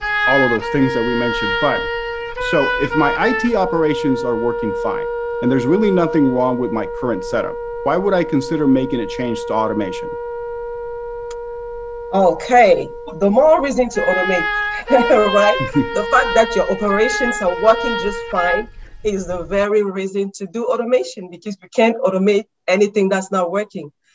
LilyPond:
\new Staff \with { instrumentName = "oboe" } { \time 4/4 \tempo 4 = 103 gis'4 ais'2. | b'4 ais'8 a'8 ais'2~ | ais'1~ | ais'1~ |
ais'1~ | ais'1 | gis'4. ais'8 c''4 ais'4~ | ais'4 gis'4 ais'4. gis'8 | }